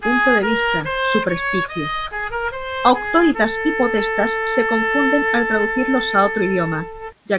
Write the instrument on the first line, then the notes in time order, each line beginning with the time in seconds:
oboe
0.01 G#4
0.41 A#4
0.84 C5
1.28 C#5
1.68 D#5
2.11 G#4
2.30 A#4
2.51 C5
2.93 G#4
3.34 A4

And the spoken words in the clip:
punto de vista, su prestigio. Auctoritas y potestas se confunden al traducirlos a otro idioma, ya